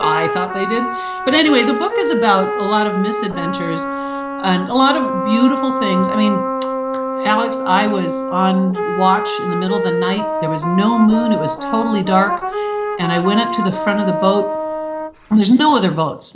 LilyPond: \new Staff \with { instrumentName = "trombone" } { \time 4/4 \tempo 4 = 127 gis'4 fis'2 gis'4 | ais'4 gis'2 cis'4~ | cis'2 c'2~ | c'1~ |
c'2~ c'8 gis'4.~ | gis'8 ais'4 dis'4 f'4 dis'8~ | dis'8 cis'4 dis'8 f'16 fis'16 gis'4 fis'8 | f'4 dis'2. | }